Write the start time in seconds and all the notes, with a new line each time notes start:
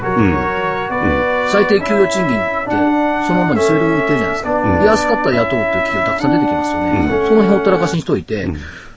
0.00 F#3 F#4 A#4 C#5
0.89 B3 B4 D5
1.78 C#4 E4 A4 E5
2.65 D4 F#5
3.54 A3 C#4 E5
4.43 B3 D4 D5
5.31 C#4 E4 E5
6.18 D4 F#5
7.09 A3 C#4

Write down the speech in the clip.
うん。うん。最低給与賃金って、そのままに据え置いてるじゃないですか。安かったら雇うっていう企業たくさん出てきますよね。その辺ほったらかしにしといて、